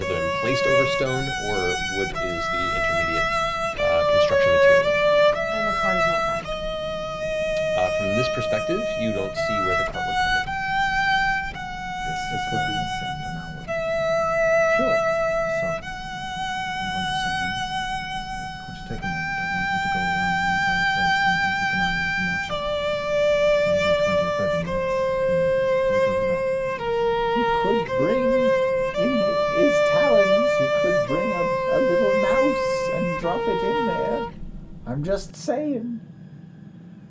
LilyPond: \new Staff \with { instrumentName = "violin" } { \time 4/4 \tempo 4 = 56 cis''4 fis''4 e''4. d''8 | cis''8 d''8 e''4 dis''2~ | dis''8. e''8 fis''8 g''4 fis''4~ fis''16~ | fis''8. e''2 fis''4~ fis''16~ |
fis''4.~ fis''16 g''2~ g''16~ | g''4 d''2 c''4~ | c''4 ais'4 c''4 d''4~ | d''4 c''2 ais'4 | }